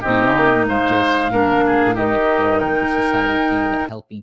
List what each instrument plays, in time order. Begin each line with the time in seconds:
0.00 bassoon C4, clarinet D#4, oboe G4, flute D#5
0.36 bassoon A#3
0.68 bassoon G#3, oboe C5, flute F5
1.31 bassoon A#3, clarinet D4, oboe A#4
1.66 oboe G#4
1.94 bassoon D#3, clarinet D#4, oboe G4, flute D#5
2.59 oboe A#4, flute G5
3.26 bassoon D#4